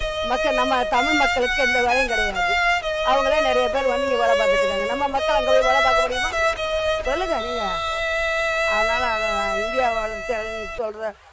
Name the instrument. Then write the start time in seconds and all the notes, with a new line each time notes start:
violin
0.00 D#5
0.93 F5
1.41 F#5
1.88 G#5
2.08 F#5
2.35 F5
2.82 D#5
3.74 C#5
5.17 D#5
5.61 E5
6.11 F#5
6.32 E5
6.56 D#5
7.04 E5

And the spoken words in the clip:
மக்கள் நம்ம தமிழ் மக்களுக்கு எந்த வேலையும் கிடையாது. அவங்களே நிறைய பேர் வந்து இங்கே வேலை பார்த்துட்டு இருக்காங்க. நம்ம மக்கள் அங்கே போய் வேலை பார்க்க முடியுமா? சொல்லுங்கள் நீங்கள் அதனால் அதை இந்தியா வளர்ச்சி அடைஞ்சுன்னு சொல்கிற